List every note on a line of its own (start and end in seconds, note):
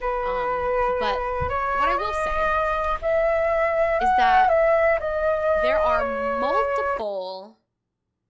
0.00 1.49 B4
1.49 1.97 C#5
1.97 2.97 D#5
3.01 3.99 E5
3.99 4.49 F#5
4.49 4.99 E5
5.00 5.99 D#5
5.99 6.99 C#5